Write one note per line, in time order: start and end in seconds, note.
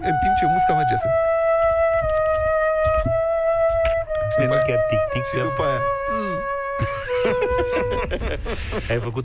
0.00 1.00 F#5
1.00 2.01 E5
2.01 3.03 D#5
3.03 4.04 E5
4.06 5.07 D#5
5.07 7.06 C#5
7.06 8.08 B4